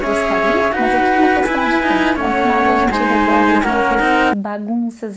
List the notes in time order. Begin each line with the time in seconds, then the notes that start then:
0.00 C#4 G#4 C#5 E5
0.71 D#4 F#4 B4 F#5
1.43 E4 G#5
1.82 D#4
2.15 A3 C#4 C#5 F#5
2.89 G#3 D#4 C5 G#5
3.62 A#3 C#4 A#4 F#5
3.99 C4 D#4